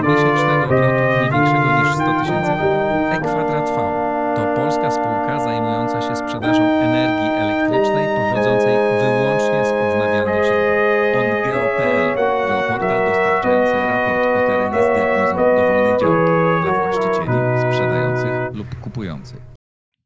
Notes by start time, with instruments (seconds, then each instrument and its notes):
0.00 tuba D3, trombone F4, horn A4, trumpet D5
0.35 horn B4
0.66 tuba C3, trombone G4, horn C5, trumpet D#5
1.28 tuba D3, trombone F4, horn A#4, trumpet F5
1.94 tuba D#3, trumpet G5
2.25 tuba F3, trombone D#4
2.42 trombone D4
2.57 tuba G3, trombone D#4
2.90 tuba D#3
3.20 tuba A#3, trombone D4, trumpet F5
6.41 tuba D#4, trombone D#4, trumpet G5
7.69 tuba G3, trumpet A#5
8.33 tuba G#3, horn C5, trumpet G#5
10.25 trombone G#4, trumpet D#5
11.51 tuba C#4, horn C#5, trumpet E5
11.83 tuba B3
12.15 tuba A#3, trombone F#4, trumpet F#5
12.79 tuba F#3, horn A#4, trumpet E5
13.43 tuba B3, horn B4, trumpet D#5
14.71 tuba A#3, horn C#5, trumpet E5
15.34 tuba B3, horn B4, trumpet D#5
16.00 tuba E3, trombone G#4, trumpet C#5
16.62 tuba F#3, trombone F#4, horn A#4
16.95 trombone E4
17.26 tuba B2, trombone D#4, horn F#4, trumpet B4